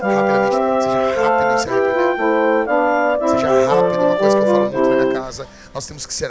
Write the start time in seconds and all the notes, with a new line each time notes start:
0.00 G3 G4 B4 F5
0.49 C4 E5
0.65 C5
1.13 A3 A4 F5
1.65 E4 G4 B4 G5
1.91 F4
2.16 A3 E4 C5
2.65 B3 D4 D5 F5
3.18 C4 E4 E5
3.45 G4 C5
3.66 F3 A4 D5
3.93 D4
4.17 G3 G4 B4
4.42 F4
4.70 C3 E4 G4 C5